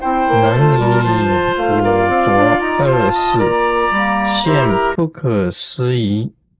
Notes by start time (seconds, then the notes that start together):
0.00 C4 E4 C5 G5
0.27 A#3
0.50 A3 A5
0.57 F4
0.78 G3 A#4
1.03 F3 C5
1.57 A3 F5
1.83 A#3 D5
2.08 C4
2.35 D4
2.60 D#4 A#5
2.85 F4 C5 A5
3.14 D#5
3.37 A#3 D5 A#5
3.90 G3 A#3
4.44 E4 G4 C5
4.68 A#4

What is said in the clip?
能以五浊恶世现不可思议